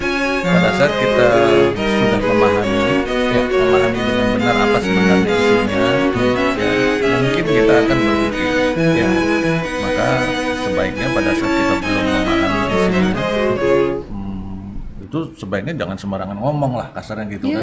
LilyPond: <<
  \new Staff \with { instrumentName = "violin" } { \time 4/4 \tempo 4 = 137 gis''4 f''4 dis''4 cis''4 | dis''4 b'4 cis''4 dis''4 | cis''4 dis''4 f''4 fis''4 | f''4 cis''4 dis''8 e''8 fis''4 |
e''8 dis''8 cis''8 dis''8 e''4 fis''4 | gis''2 fis''2~ | fis''4 gis''4 a''4 gis''8 fis''8 | e''4 dis''8 e''16 fis''16 dis''4 cis''4 | }
  \new Staff \with { instrumentName = "violin" } { \time 4/4 cis''2 c''4 gis'4 | ais'4 gis'4 fis'2~ | fis'2 gis'4 ais'4 | gis'4 fis'2 gis'4~ |
gis'4 a'4 b'2~ | b'1~ | b'2 cis''4 dis''4~ | dis''8 cis''4 c''16 ais'16 c''4 gis'4 | }
  \new Staff \with { instrumentName = "viola" } { \time 4/4 f'8 fis'8 gis'4. fis'8 f'4 | dis'2 cis'4 b4 | fis4 b2 cis'4 | b4 cis'4 b8 cis'8 dis'4 |
cis'8 dis'8 e'2 dis'4 | e'2 dis'2~ | dis'4 e'2 dis'4 | e'8 gis'8 a'8 dis'8 gis'8 fis'8 f'4 | }
  \new Staff \with { instrumentName = "cello" } { \time 4/4 cis'4 f8 fis8 gis4 cis4 | g4 gis4 ais4 b4 | ais4 b4 gis4 fis4 | gis4 ais4 b4 c'4 |
cis'4 a4 gis4 b4 | e8 fis8 gis8 e8 b2~ | b4 e'8 dis'8 cis'4 c'4 | cis'4 fis4 gis4 cis4 | }
>>